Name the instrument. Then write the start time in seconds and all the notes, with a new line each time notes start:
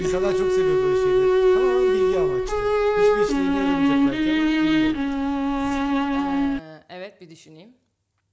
viola
0.00 F#4
2.47 G#4
3.28 C#4
4.11 D#4
4.94 C#4